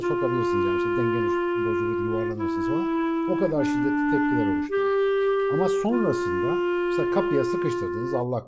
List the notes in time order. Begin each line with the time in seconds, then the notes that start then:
0.00 F4
2.35 E4
3.54 D4
4.68 G4
5.88 F4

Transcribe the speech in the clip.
sokabilirsiniz. Yani işte dengeniz bozulur, yuvarlanırsınız falan. O kadar şiddetli tepkiler oluşturur. Ama sonrasında mesela kapıya sıkıştırdınız Allah